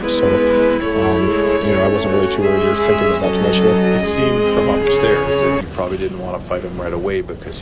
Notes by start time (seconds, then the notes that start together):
0.00 G#3 B3 E4 B4
0.80 A3 C#5
1.21 G#3
1.63 C#4
2.05 F#4
2.40 G#3 G#4 E5
3.21 F#3 A4 D#5
4.01 G#3 G#4
4.42 C4
4.81 C#3 C#4 C#5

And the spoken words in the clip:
So, um, you know, I wasn't really too worried or thinking about that too much today. It seemed from upstairs that you probably didn't want to fight them right away because